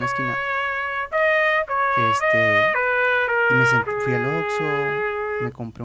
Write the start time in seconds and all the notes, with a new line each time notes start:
0.00 C#5
1.11 D#5
1.68 C#5
2.20 D#5
2.74 B4
3.28 A#4
3.86 G#4